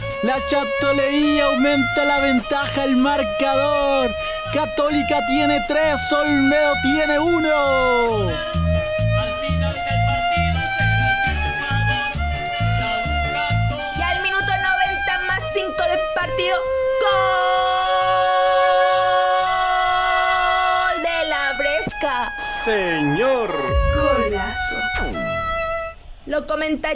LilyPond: \new Staff \with { instrumentName = "violin" } { \time 4/4 \tempo 4 = 74 cis''4. dis''8 f''4 dis''4~ | dis''2 f''4 fis''4~ | fis''4 f''4 dis''2 | f''4 g''4 gis''4 f''4~ |
f''4 g''2 dis''4 | c''2 cis''2 | e''2 fis''4 gis''4~ | gis''4 cis''4 fis''4 e''4 | }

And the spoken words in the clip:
La chatoleía aumenta la ventaja, el marcador. Católica tiene tres, Olmedo tiene uno. Partido, gol de la Bresca. Señor. Golazo. Lo comenta